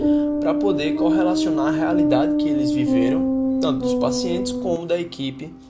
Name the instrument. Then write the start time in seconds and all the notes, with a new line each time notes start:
tuba
0.00 D4
0.94 D#4
1.90 D4
2.86 C4
3.80 B3